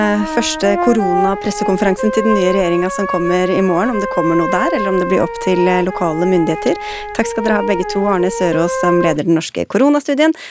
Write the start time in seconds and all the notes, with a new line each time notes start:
0.00 D#4
0.63 F4
0.97 G4
1.30 G#4
1.97 C5
2.61 C#5
3.92 C5
5.18 A#4
5.87 G#4
7.20 A#4
7.81 G#4
8.17 A#4
8.50 C5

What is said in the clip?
første koronapressekonferansen til den nye regjeringa som kommer i morgen. Om det kommer noe der, eller om det blir opp til lokale myndigheter. Takk skal dere ha begge to, Arne Sørås som leder den norske koronastudien,